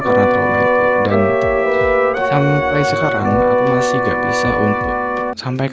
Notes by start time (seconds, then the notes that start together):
0.00 B3 F#4 B4 D5
1.07 A#3 G4 C#5 E5
1.65 B4
2.13 F#4 C#5 F#5
3.22 B3 B4 D5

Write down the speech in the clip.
karena trauma itu. Dan sampai sekarang aku masih gak bisa untuk sampai